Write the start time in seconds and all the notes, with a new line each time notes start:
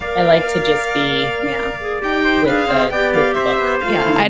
0.00 A#3 A#4 D5 F5
1.81 G#4
2.00 D#4 G4 G5
2.24 C5
2.45 D4 G#4 B4 F5
2.66 C4 C5
2.90 B3 G4 D5 G5
3.13 F5
3.33 C4 C5 E5
3.58 B3
3.80 A3 F4 F5
4.02 E4